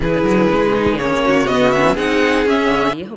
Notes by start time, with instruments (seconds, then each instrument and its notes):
0.00 cello E3, viola E4, violin G#4 B4
0.23 cello F#3
0.51 cello G#3
0.74 viola D#4
0.98 cello A#3, viola C#4, violin C#5
1.24 violin F#4
1.46 viola B3, cello B3, violin D#5
1.70 viola C#4, violin E5
1.94 cello C4, viola D#4, violin G#4 F#5
2.45 cello C#4, viola C#4, violin E5